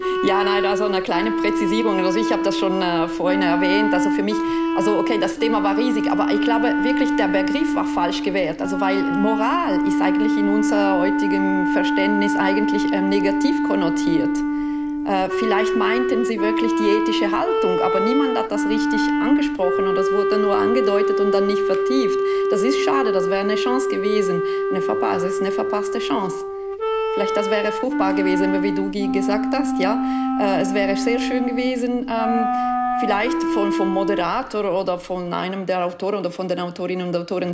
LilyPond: \new Staff \with { instrumentName = "clarinet" } { \time 4/4 \tempo 4 = 56 fis'4 e'2 d'4 | e'4 d'2. | cis'4 d'2.~ | d'2~ d'16 fis'4 e'8.~ |
e'16 a'4 d'4 g'4.~ g'16~ | g'1~ | g'4 a'4 d'4 c'4~ | c'2 b4 e'4 | }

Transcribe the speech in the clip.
Ja, nein, also eine kleine Präzisierung. Also ich habe das schon äh, vorhin erwähnt. Also für mich, also okay, das Thema war riesig, aber ich glaube wirklich, der Begriff war falsch gewählt. Also weil Moral ist eigentlich in unser heutigem Verständnis eigentlich ähm, negativ konnotiert. Äh, vielleicht meinten sie wirklich die ethische Haltung, aber niemand hat das richtig angesprochen und das wurde nur angedeutet und dann nicht vertieft. Das ist schade, das wäre eine Chance gewesen. Eine verpasste, ist eine verpasste Chance. Vielleicht das wäre fruchtbar gewesen, wie du gesagt hast, ja. Äh, es wäre sehr schön gewesen, ähm, vielleicht von, vom Moderator oder von einem der Autoren oder von den Autorinnen und Autoren